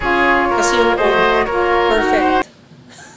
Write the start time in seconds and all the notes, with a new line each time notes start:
0.00 C#4 F4 G#4 C#5
0.50 A#3 A#4
0.96 A3 F#4 C5 D#5
1.45 A#3 F4 A#4 C#5
1.92 D#4 F#4 F#5
2.20 C5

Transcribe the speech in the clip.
Kasi yung old, perfect.